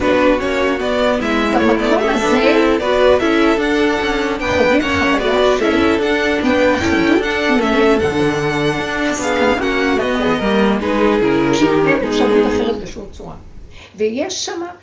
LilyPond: <<
  \new Staff \with { instrumentName = "violin" } { \time 4/4 \tempo 4 = 150 b'4 cis''4 d''4 e''4 | cis''8 d''8 e''2 d''4 | e''4 fis''2 g''4 | fis''4 d''4 e''4 fis''4 |
g''2 fis''4 e''4 | fis''2. f''4 | fis''4 dis''2 b'4 | ais'2 gis'2 | }
  \new Staff \with { instrumentName = "violin" } { \time 4/4 fis'2. e'4~ | e'4 a'2 b'4 | a'2. b'4 | cis''4 b'4 a'2 |
b'4 a'2.~ | a'2. gis'4 | fis'4. gis'8 ais'4 gis'4~ | gis'4 g'4 dis'2 | }
  \new Staff \with { instrumentName = "viola" } { \time 4/4 d'4 cis'4 b2 | a8 b8 cis'8 d'8 e'4 fis'4 | e'4 d'2. | cis'4 fis'4 e'4 d'4~ |
d'4 e'4 d'4 cis'4 | d'1 | cis'4 b4 ais4 dis'4 | e'4 dis'8 cis'8 b2 | }
  \new Staff \with { instrumentName = "cello" } { \time 4/4 b4 ais4 b4 gis4 | a4. b8 c'4 b4 | cis'4 d'4 cis'4 b4 | ais4 b4 cis'4 d'4 |
b4 cis'4 d'4 a4 | d2 d'4 b4 | ais4 b4 g4 gis4 | cis4 dis4 gis2 | }
>>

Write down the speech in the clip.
זה. במקום הזה חווים חוויה של התאחדות פנימית עם הדבר. הסכמה לכל. כי אין אפשרות אחרת בשום צורה. ויש שם,